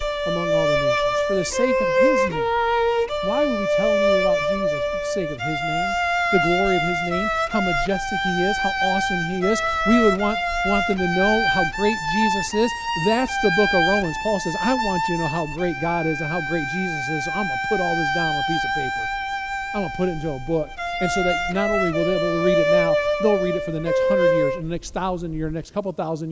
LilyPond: \new Staff \with { instrumentName = "violin" } { \time 4/4 \tempo 4 = 78 d''2 c''4 ais'4 | d''2. f''4~ | f''4~ f''16 e''8 f''8 g''4.~ g''16~ | g''16 e''4 f''4 g''4 a''8.~ |
a''16 ais''4 g''4 a''4.~ a''16~ | a''16 g''2.~ g''8.~ | g''2. f''4 | e''8 d''2~ d''8 c''4 | }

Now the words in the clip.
among all the nations. For the sake of his name. Why would we tell you about Jesus? For the sake of his name, the glory of his name, how majestic he is, how awesome he is. We would want, want them to know how great Jesus is. That's the book of Romans. Paul says, I want you to know how great God is and how great Jesus is. So I'm going to put all this down on a piece of paper. I'm going to put it into a book. And so that not only will they be able to read it now, they'll read it for the next hundred years and the next thousand years, the next couple thousand